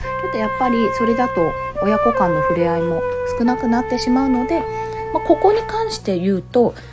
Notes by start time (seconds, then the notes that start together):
0.02 C5
1.74 D5
2.14 C5
2.57 B4
3.44 A4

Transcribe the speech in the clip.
ちょっとやっぱりそれだと親子間の触れ合いも少なくなってしまうので、まあ、ここに関して言うと